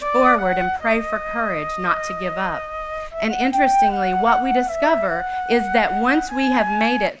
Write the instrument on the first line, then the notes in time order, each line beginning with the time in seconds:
flute
0.00 D5
0.38 F#5
0.79 D#5
3.11 E5
3.29 F#5
3.52 G5
3.90 F#5
4.67 E5
5.08 F#5
6.28 G#5